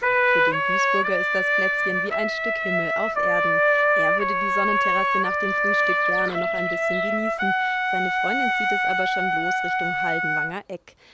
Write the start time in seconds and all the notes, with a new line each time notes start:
0.01 B4
0.52 C#5
1.03 D5
2.10 E5
3.15 D5
4.19 C#5
5.23 D5
6.33 E5
7.38 F#5